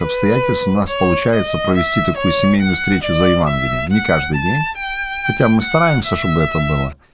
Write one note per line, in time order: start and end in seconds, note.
0.00 0.85 B4
0.86 1.29 C#5
1.32 1.74 D#5
1.74 2.14 E5
2.14 2.57 C#5
2.59 3.01 F#5
3.01 3.44 D5
3.46 3.89 E5
3.89 4.33 F#5
4.33 4.74 A5
4.74 5.59 G5
5.59 6.02 F#5
6.03 6.90 E5